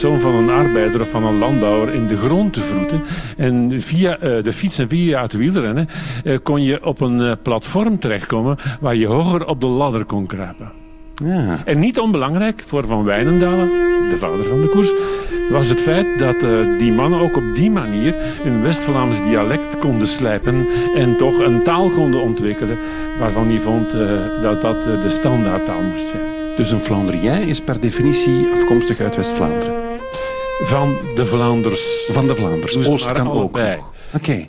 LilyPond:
\new Staff \with { instrumentName = "viola" } { \time 4/4 \tempo 4 = 58 f'4 dis'4. d'8 dis'4~ | dis'1~ | dis'1~ | dis'8. f'4 g'4 f'4~ f'16~ |
f'4~ f'16 dis'8 d'2 f'16~ | f'4.~ f'16 dis'2~ dis'16~ | dis'2. f'4 | ais4 c''4 ais'2 | }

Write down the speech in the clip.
zoon van een arbeider of van een landbouwer in de grond te vroeten. En via eh, de fiets en via het wielrennen eh, kon je op een platform terechtkomen waar je hoger op de ladder kon kruipen. Ja. En niet onbelangrijk voor Van Wijnendalen, de vader van de koers, was het feit dat eh, die mannen ook op die manier een West-Vlaams dialect konden slijpen en toch een taal konden ontwikkelen waarvan hij vond eh, dat dat eh, de standaardtaal moest zijn. Dus een Flandrien is per definitie afkomstig uit West-Vlaanderen. Van de Vlaanders. Van de Vlaanders. Ze Oost kan ook. Oké.